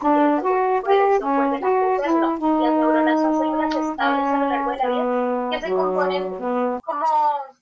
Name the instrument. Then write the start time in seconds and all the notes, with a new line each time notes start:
saxophone
0.02 D4
0.41 F#4
0.85 G4
1.20 C#4
1.60 F#4
2.02 E4
2.38 D#4
3.96 C#4
4.80 B3
5.61 F#3
6.40 B3